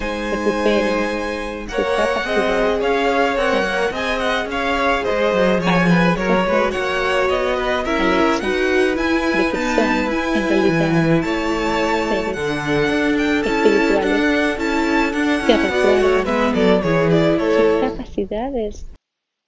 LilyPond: <<
  \new Staff \with { instrumentName = "violin" } { \time 4/4 \tempo 4 = 107 gis''2. fis''4~ | fis''4 f''4 fis''4 gis''8 fis''8 | f''4 dis''4 gis''4 cis''4 | fis''4 dis''4 e''4 fis''4 |
gis''4 a''4 gis''2 | a''2 fis''4. g''8 | a''4 fis''4 a''4 fis''4~ | fis''4 e''8 d''8 cis''8 d''8 cis''4 | }
  \new Staff \with { instrumentName = "violin" } { \time 4/4 c''2. cis''4 | dis''4 cis''2 dis''4 | cis''4 c''4 cis''8 b'8 ais'8 b'8 | cis''4. b'8 ais'4 b'4~ |
b'1 | cis''2 a'2~ | a'1 | d''8 cis''8 b'8 a'8 gis'4 a'4 | }
  \new Staff \with { instrumentName = "viola" } { \time 4/4 dis'2. ais'4 | gis'2 ais'4 gis'4~ | gis'2.~ gis'8 fis'8~ | fis'2 e'4 fis'4 |
e'4 b4 e'2~ | e'2 d'2 | e'4 d'4 e'4 d'8 e'8 | fis'4 b4 e'2 | }
  \new Staff \with { instrumentName = "cello" } { \time 4/4 gis2. ais4 | c'4 cis'4 c'8 ais8 c'4 | cis'4 gis8 fis8 f4 fis8 gis8 | ais4 b4 cis'4 dis'4 |
e'4 dis'4 e'4 e4 | a2 d4 d'4 | cis'4 d'4 cis'4 d'8 cis'8 | b8 a8 gis8 fis8 e4 a4 | }
>>